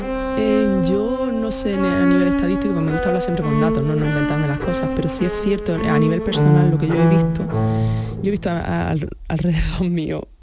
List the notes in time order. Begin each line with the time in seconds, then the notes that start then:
0.00 C4
1.72 C#4
2.89 B3
3.42 A3
4.04 D4
4.63 C4
5.19 G#3
5.77 A3
6.34 D3
6.94 E3
7.51 A2